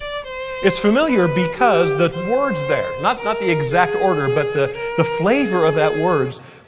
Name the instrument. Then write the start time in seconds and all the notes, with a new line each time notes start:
violin
0.00 D5
0.24 C5
1.04 B4
1.57 G4
2.11 C5
3.17 A#4
3.69 G#4
4.73 A#4
5.26 G#4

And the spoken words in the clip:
It's familiar because the words there, not, not the exact order, but the, the flavor of that words,